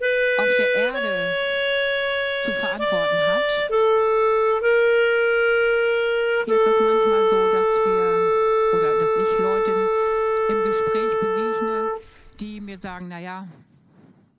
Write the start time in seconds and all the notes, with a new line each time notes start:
0.00 B4
0.93 C#5
2.78 D5
3.69 A4
4.61 A#4
6.47 A4